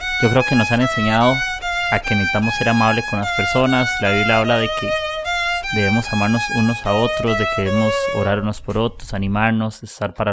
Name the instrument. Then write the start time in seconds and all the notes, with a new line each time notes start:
violin
0.00 F#5
0.39 G#5
0.80 E5
1.20 F#5
1.61 F5
2.03 G5
2.41 G#5
3.22 F5
3.65 F#5
4.04 F5
4.43 D#5
5.24 F5
5.63 G5
6.04 G#5
6.85 D#5
7.27 E5
7.65 C#5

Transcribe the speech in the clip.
Yo creo que nos han enseñado a que necesitamos ser amables con las personas. La Biblia habla de que debemos amarnos unos a otros, de que debemos orar unos por otros, animarnos, estar para